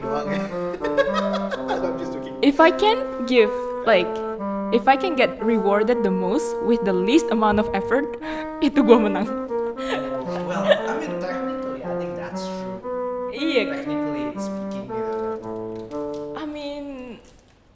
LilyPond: \new Staff \with { instrumentName = "bassoon" } { \time 4/4 \tempo 4 = 117 a8 g8 f8 d8 g4 c4~ | c4 c'4. b4 a8~ | a8 g4 c'4 a4 ais8~ | ais1 |
dis'4 d'4 c'8 ais8 c'4 | f8 g8 a8 f8 c'4 f4 | fis4 b4 cis'4 d'4 | g4 a4 a,4 d4 | }